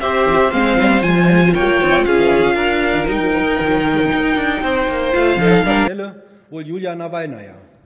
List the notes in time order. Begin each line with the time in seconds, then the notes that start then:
0.00 C4 G4 C5 E5
0.50 G#3 C4 F5
0.79 G3
1.01 F3 F4 G#5
1.54 A#3 C#5 G5
1.81 C4
2.04 C#4 G#4 F5
2.55 D4 A#4
3.07 D#4 G5
3.59 D#3
4.12 D#4
4.35 D4
4.62 C4 C5
4.88 A#3
5.12 A3 F4 F5
5.37 F3 D#4 A4
5.66 G3 D4 A#4